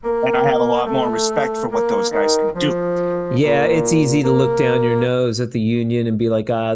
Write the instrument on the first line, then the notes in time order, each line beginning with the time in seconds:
bassoon
0.03 A#3
0.84 A3
1.71 A#3
2.10 D#3
2.54 F3
3.42 A#2
4.23 A#3